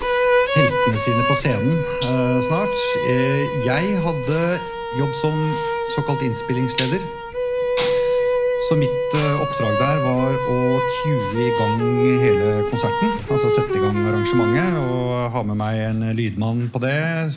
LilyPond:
\new Staff \with { instrumentName = "violin" } { \time 4/4 \tempo 4 = 127 b'4 cis''8 b'8 cis''4 b'4~ | b'1~ | b'4. ais'2~ ais'8~ | ais'2.~ ais'8 b'8~ |
b'2.~ b'8 cis''8~ | cis''4. b'2~ b'8 | ais'4 gis'2 ais'4 | gis'4 fis'8 f'2~ f'8 | }